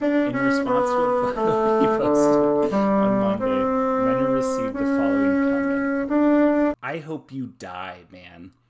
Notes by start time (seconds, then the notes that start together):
0.00 D4
0.32 C#4
0.65 B3
1.35 A3
2.00 D3
2.70 G3
3.38 C4
4.73 C#4
6.07 D4